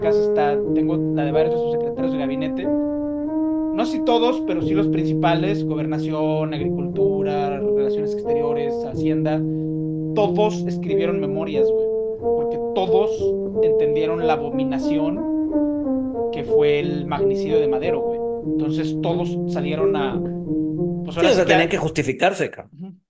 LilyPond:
\new Staff \with { instrumentName = "tuba" } { \time 4/4 \tempo 4 = 91 gis4 dis4 ais4 c'4 | d'4 dis'2 dis4~ | dis2 f8 g4 gis8~ | gis8 ais4 dis2 f8~ |
f8 g4 a4 ais4 a8 | g8 a4 ais8 c'8 d'8 dis'8 d'8 | c'8 ais8 a8 f8 g8 a8 ais4 | dis4 f4 g8 f8 dis8 f8 | }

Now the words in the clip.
casa, está, tengo la de varios de sus secretarios de gabinete. No sé si todos, pero sí los principales, gobernación, agricultura, relaciones exteriores, hacienda. todos escribieron memorias, güey, porque todos entendieron la abominación que fue el magnicidio de Madero, güey. Entonces todos salieron a, pues Sí, o sea, tenían que justificarse, cabrón.